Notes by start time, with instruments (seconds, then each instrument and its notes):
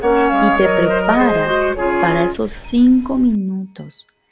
0.00 bassoon A#3, clarinet C#4, oboe C#5, flute F#5
0.28 bassoon G#3, flute F5
0.58 bassoon F#3, clarinet A#4, flute D#5
0.88 oboe C5
1.01 oboe A#4
1.16 bassoon G#3, clarinet G#4, oboe C5
1.45 clarinet F#4
1.73 bassoon C#3, clarinet F4, oboe G#4, flute C#5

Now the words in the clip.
y te preparas para esos cinco minutos